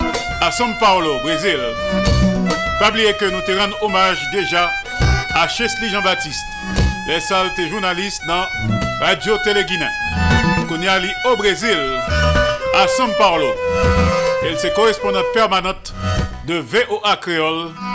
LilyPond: \new Staff \with { instrumentName = "violin" } { \time 4/4 \tempo 4 = 124 f''2 dis''4 d''4~ | d''4 e''4 dis''2 | e''8 fis''8 g''4 fis''4. g''8~ | g''4 gis''2.~ |
gis''4 fis''4 e''4 fis''4 | gis''4 a''4 fis''2 | e''4 d''4 c''4 d''8 c''8 | b'4 c''4 d''4 b'4 | }